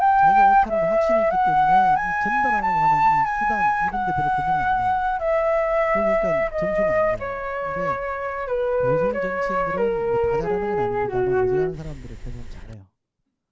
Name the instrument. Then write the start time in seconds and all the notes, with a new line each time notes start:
flute
0.00 G5
0.68 E5
1.30 F#5
1.95 G#5
2.61 A5
3.25 G#5
3.90 F#5
5.19 E5
6.50 D#5
7.19 C#5
8.47 B4
9.13 C#5
9.76 A#4
10.42 G#4
11.08 F#4